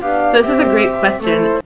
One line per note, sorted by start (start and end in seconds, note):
0.00 0.42 B3
0.00 0.42 D4
0.00 1.20 G4
0.00 0.40 F5
0.41 1.20 C4
0.41 1.23 C4
0.41 1.21 E5
1.20 1.60 A3
1.20 1.61 E4
1.20 1.61 A4
1.20 1.61 C5